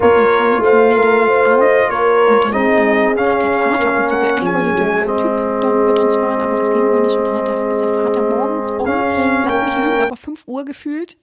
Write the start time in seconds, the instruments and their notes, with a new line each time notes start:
0.00 tuba A#3, trombone F4, horn A#4, trumpet C#5
0.59 tuba A3, horn C5, trumpet F5
0.94 horn A#4
1.27 horn C5
1.60 trumpet D#5
1.89 tuba A#3, horn A#4, trumpet C#5
2.49 tuba C4, trombone D#4, horn G#4, trumpet D#5
3.15 tuba C#4, trombone C#4, trumpet F5
3.78 tuba A#3, horn A#4
4.10 trumpet F#5
4.40 tuba F3, horn G#4, trumpet G#5
4.75 tuba F#3
5.04 tuba G#3, trombone C4, trumpet D#5
8.85 trombone C#4, tuba C#4, trumpet F5
9.15 tuba C4
9.48 tuba A#3, horn A#4, trumpet G5